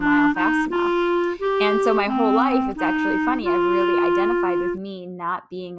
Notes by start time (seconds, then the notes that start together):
0.00 D4
0.34 D#4
0.68 F4
1.39 G4
2.05 C4
2.75 D#4
3.42 F4